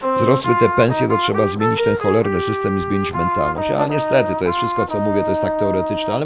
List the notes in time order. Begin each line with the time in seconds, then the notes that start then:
0.01 C4
0.43 F4
0.89 D#4
1.09 F4
1.34 G4
1.59 A4
1.76 A#4
2.00 G#4
2.23 G4
3.13 F4
3.56 D#4
3.77 D4
3.88 D#4
4.46 F4
4.88 D#4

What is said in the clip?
wzrosły te pensje, to trzeba zmienić ten cholerny system i zmienić mentalność. Ale niestety, to jest wszystko, co mówię, to jest tak teoretyczne. Ale